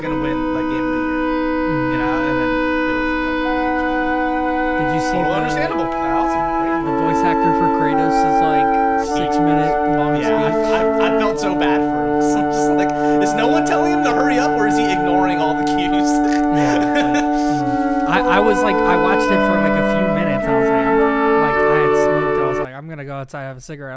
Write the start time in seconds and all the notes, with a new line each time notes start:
0.00 B3 D#4 B4
3.42 F#5
5.68 E4 G#5
6.79 C#4 A4 A5
7.91 G5
9.04 D4 F#5
10.20 A3 E5
10.76 C#4
11.30 D3 F#5
11.37 D4
15.88 D4
17.56 C#4
18.12 B3 B4
18.68 A3
19.26 G3 E5
20.41 A3 C#4 A4
20.97 D5
21.52 D3 F#4